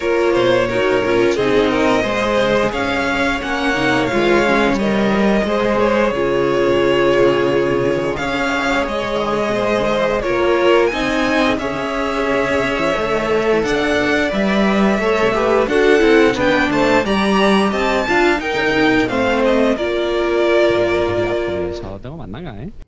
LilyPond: <<
  \new Staff \with { instrumentName = "violin" } { \time 4/4 \tempo 4 = 88 cis''2 dis''2 | f''4 fis''4 f''4 dis''4~ | dis''8 cis''2.~ cis''8 | f''4 dis''2 cis''4 |
gis''4 e''2. | fis''4 e''2 fis''4 | g''8 a''8 ais''4 a''4 g''4 | f''8 dis''8 d''2. | }
  \new Staff \with { instrumentName = "violin" } { \time 4/4 ais'8 c''8 ais'4 gis'8 ais'8 c''4 | cis''1 | c''4 gis'2. | cis''2 c''4 ais'4 |
dis''4 cis''2. | d''2 cis''8 b'8 a'4 | b'8 c''8 d''4 dis''8 f''8 ais'4 | c''4 ais'2. | }
  \new Staff \with { instrumentName = "viola" } { \time 4/4 f'4 fis'8 f'8 dis'4 gis'4~ | gis'4 cis'8 dis'8 f'8 cis'8 ais'4 | gis'4 f'2. | gis'2. f'4 |
dis'4 gis'2 a'4~ | a'4 b'4 a'8 g'8 fis'8 e'8 | d'4 g'4. f'8 dis'4 | c'4 f'2. | }
  \new Staff \with { instrumentName = "cello" } { \time 4/4 ais4 dis'8 cis'8 c'4 gis4 | cis'4 ais4 gis4 g4 | gis4 cis2. | cis'4 gis2 ais4 |
c'4 cis'2 a4 | d'4 g4 a4 d'8 c'8 | b8 a8 g4 c'8 d'8 dis'4 | a4 ais2. | }
>>